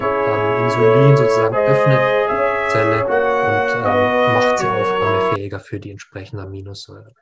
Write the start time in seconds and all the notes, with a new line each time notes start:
0.00 C#4 E4 G#4 C#5
0.76 A3 C#5
1.51 G#3 G#4 C5 D#5
2.27 C#4 C#5 E5
3.07 A#3 F#4 F#5
3.84 B3 B4 D#5
4.58 F#3 A#4 C#5
5.01 E4